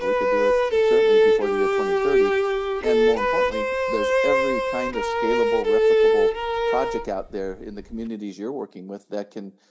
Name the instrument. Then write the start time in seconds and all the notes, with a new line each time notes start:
violin
0.00 B4
0.70 A4
1.41 G4
2.84 A4
3.16 B4
3.51 C5
4.93 A#4
5.64 A4
6.34 A#4